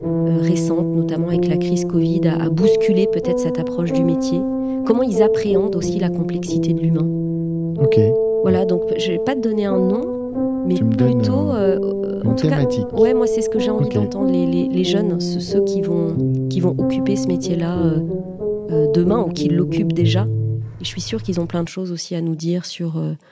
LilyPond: \new Staff \with { instrumentName = "tuba" } { \time 4/4 \tempo 4 = 93 e2 f4 e4 | a4 b4 c'2 | a8 g8 f4 e2 | a2. b4 |
c'4 b4 g4 c'8 b8 | a4 b4 c'4 f4 | g4 c4 c'4 fis8 e8 | fis8 gis8 a8 f8 d8 e8 a,4 | }